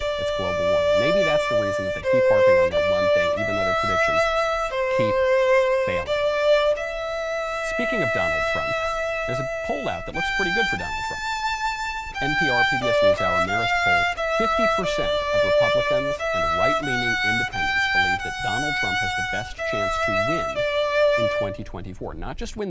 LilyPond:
\new Staff \with { instrumentName = "violin" } { \time 4/4 \tempo 4 = 89 d''2. c''4 | d''4 e''2 c''4~ | c''4 d''4 e''2~ | e''2. g''4 |
a''2 g''4 d''8 e''8 | f''4 e''4 d''2 | e''4 fis''4 g''4 fis''4~ | fis''4 e''4. d''4. | }